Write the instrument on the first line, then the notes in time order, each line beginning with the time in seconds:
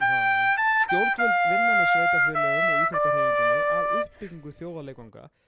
trumpet
0.00 G5
0.57 A5
0.88 G5
1.18 F5
2.34 E5
2.93 D5